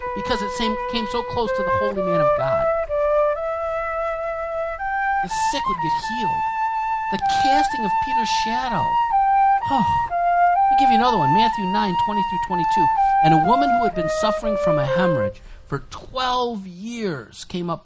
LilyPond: \new Staff \with { instrumentName = "flute" } { \time 4/4 \tempo 4 = 125 b'2. c''4 | d''4 e''4 d''4 e''4~ | e''2 g''4 a''8 ais''16 c'''16 | ais''8 a''2~ a''8 g''4 |
a''2 ais''4 g''4 | ais''4 f''4 g''4 a''4 | ais''2 a''4 g''4 | f''4 dis''4 d''4 c''4 | }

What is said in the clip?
because it came so close to the holy man of God. The sick would get healed. The casting of Peter's shadow. Oh, let me give you another one Matthew 9 20 through 22. And a woman who had been suffering from a hemorrhage for 12 years came up